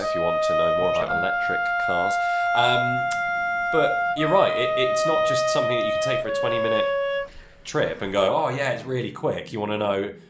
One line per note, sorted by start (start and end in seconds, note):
0.00 1.03 D#5
1.07 4.17 F5
4.17 6.24 D#5
6.24 7.27 C#5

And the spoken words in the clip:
out if you want to know more Watch about electric cars. Um, but you're right; it, it's not just something that you can take for a 20 minute trip and go, "Oh yeah, it's really quick." You want to know.